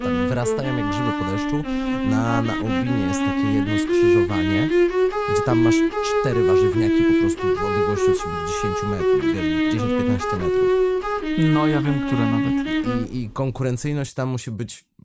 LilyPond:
\new Staff \with { instrumentName = "viola" } { \time 4/4 \tempo 4 = 147 b4 a8 d'2~ d'8 | c'4. cis'8 dis'8 c'8 cis'4~ | cis'4 dis'8 f'4 dis'4 f'8 | fis'8 gis'4 e'4 gis'4 fis'8~ |
fis'8 e'4. fis'8 gis'4 fis'8 | gis'2 fis'8 e'8 dis'4 | b4 gis'8 fis'4. gis'8 dis'8~ | dis'4 cis'2 dis'8 b8 | }